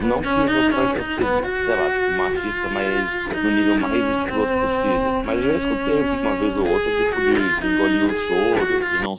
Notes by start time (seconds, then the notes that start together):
0.02 B3
0.23 C#4
0.47 D#4
0.71 C#4
0.98 D#4
1.21 B3
1.43 F#4
2.36 F4
3.33 D#4
3.80 C#4
4.29 C4
5.24 C#4
6.65 G#4
7.12 F#4
7.38 F4
7.61 D#4
8.09 G#4
8.60 F#4
8.82 F4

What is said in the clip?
não que meu pai fosse sei lá, tipo, machista, mas no nível mais escroto possível. Mas eu já escutei uma vez ou outra, tipo, de, de engolir o choro, de não